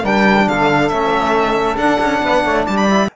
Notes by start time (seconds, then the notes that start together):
0.00 G3 D4 A#4 G5
0.47 D3 A4 F5
0.89 A3 C#4 E5
1.76 D4 F#5
2.00 C#4
2.21 B3 B4
2.43 A3 C#5
2.63 G3 D5 A5
2.76 B5
2.89 E4